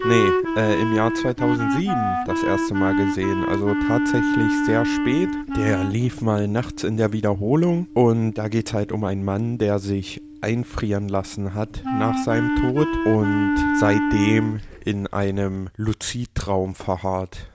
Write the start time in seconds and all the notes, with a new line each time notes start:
0.00 F#4
0.42 E4
1.37 D4
1.57 C#4
1.85 B3
2.26 E4
2.70 D4
3.19 E4
3.63 D4
5.46 C#4
5.92 D4
11.82 C4
12.26 D4
12.73 E4
13.19 D4